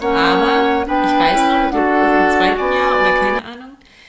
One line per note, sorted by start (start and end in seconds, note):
0.00 0.86 A#3
0.00 0.85 C#4
0.00 0.86 C#5
0.00 0.86 F#5
0.85 1.30 B3
0.85 1.28 D4
0.85 1.73 B4
0.85 1.69 G5
1.30 1.70 C#4
1.30 1.72 E4
1.69 2.56 D4
1.69 3.39 F#4
1.69 2.56 A4
1.69 2.55 F#5
2.56 3.39 B3
2.56 3.39 D5
2.56 3.39 G#5